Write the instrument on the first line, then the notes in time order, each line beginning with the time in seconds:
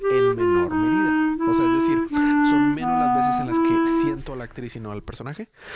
clarinet
0.00 G4
0.36 F4
0.67 D#4
1.36 E4
2.10 D4
2.77 B3
3.46 E4